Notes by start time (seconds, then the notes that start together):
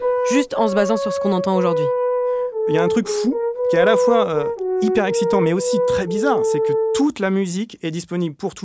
0.00 B4
0.51 C#5
1.52 B4
2.52 A4
3.04 G#4
3.31 A#4
3.55 B4
4.32 A#4
4.57 F#4
5.03 A#4
5.54 B4
6.05 A4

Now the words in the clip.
Juste en se basant sur ce qu'on entend aujourd'hui. Il y a un truc fou qui est à la fois euh, hyper excitant mais aussi très bizarre, c'est que toute la musique est disponible pour tout